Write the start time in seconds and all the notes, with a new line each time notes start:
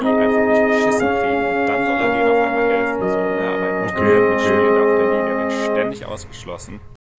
0.00 C4 D#4 G#4 D#5
0.99 C#4 F5
1.97 A#3 A#4
2.99 F#3 D#5
3.92 G#3 C4 G#4